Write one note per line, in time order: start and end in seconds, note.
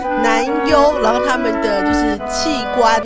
0.00 0.44 B3
0.00 0.44 D4
0.00 0.43 B4
0.00 0.46 G5
0.44 0.88 A#3
0.44 0.87 C#4
0.44 0.88 C#5
0.44 0.67 F#5
0.68 0.89 E5
0.88 1.31 B3
0.88 1.30 F#4
0.88 1.52 B4
0.88 1.31 D5
1.30 1.75 C#4
1.30 1.73 E4
1.30 1.72 E5
1.52 2.17 A4
1.72 2.15 D4
1.72 2.18 D4
1.72 2.15 F#5
2.15 3.03 G#3
2.15 3.02 B3
2.15 3.03 B4
2.15 2.61 E5
2.63 3.03 D5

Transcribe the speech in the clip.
男优，然后他们的就是器官。